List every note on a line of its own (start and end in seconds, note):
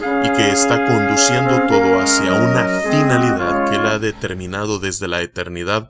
0.00 1.14 C#3
0.00 2.84 C#4
0.00 1.68 G#4
0.00 2.25 F5
1.14 1.42 C#4
1.44 1.69 C4
1.69 1.97 A#3
1.69 2.82 A#4
1.99 2.27 G#3
2.27 2.83 F#3
2.27 3.39 D#5
2.83 3.39 G#3
2.83 3.39 C4
2.83 3.11 G#4
3.11 3.38 F#4
3.38 3.96 C#3
3.38 3.96 G#3
3.38 3.95 F4
3.38 3.95 C#5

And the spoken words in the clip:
y que está conduciendo todo hacia una finalidad que Él ha determinado desde la eternidad